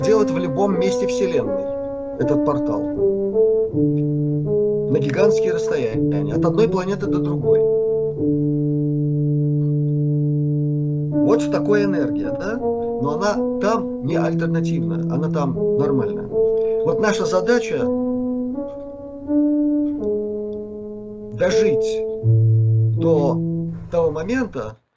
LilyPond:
\new Staff \with { instrumentName = "tuba" } { \time 4/4 \tempo 4 = 81 c'4 b4 cis'4 d'4 | g8 a8 d4 gis4 a4 | d8 e8 fis8 d8 a4 d4~ | d2. d'4~ |
d'8 cis'8 ais4 b4 e4~ | e4 gis4 a2 | b4 cis'4 d'4 gis4~ | gis4 a4 a,4 e4 | }